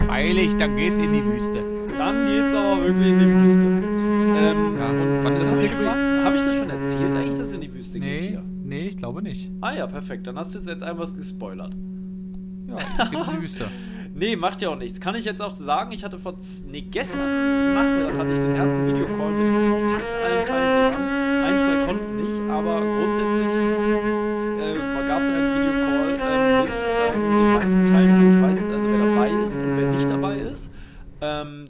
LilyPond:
\new Staff \with { instrumentName = "cello" } { \time 4/4 \tempo 4 = 63 gis2 cis'4 fis4 | gis4 cis4 cis'4 cis4 | fis1~ | fis1~ |
fis2 cis'4 cis4 | gis4 ais8 c'8 cis'4 gis4~ | gis2 cis'4. c'8 | ais8 gis8 fis4 gis4 cis4 | }